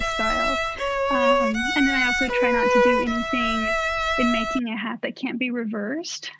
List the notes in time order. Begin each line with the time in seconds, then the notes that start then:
0.00 E5
0.78 C#5
1.54 F#5
2.29 B4
3.07 E5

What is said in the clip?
of style. Um, and then I also try not to do anything in making a hat that can't be reversed.